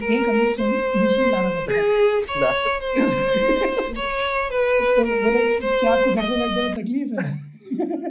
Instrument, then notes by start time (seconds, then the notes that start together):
violin
0.00 A#4
0.56 C5
1.67 G#4
2.27 C#5
2.80 C5
3.95 C#5
4.50 B4
5.04 A#4
5.60 C5
6.18 D#5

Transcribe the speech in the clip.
हैं। एक अनूप सोनी दूसरी लारा दत्ता। तो बोले कि क्या आपको घर पे बैठने में तकलीफ़ है?